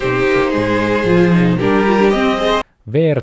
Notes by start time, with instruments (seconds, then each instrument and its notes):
0.00 cello C4, viola D#4, violin G4 C5
0.27 cello A#3
0.50 cello G#3, violin G#4
1.04 cello F3, viola F4
1.32 viola D#4
1.58 cello G3, viola D4, violin G4 A#4
1.87 viola F4
1.98 viola D4
2.10 viola C4, cello C4, violin D#5
2.36 viola G#4, violin C5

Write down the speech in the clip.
on, se on, on, on. Where